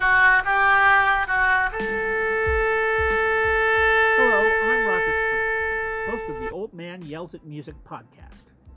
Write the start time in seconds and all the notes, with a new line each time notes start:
0.00 F#4
0.44 G4
1.27 F#4
1.72 A4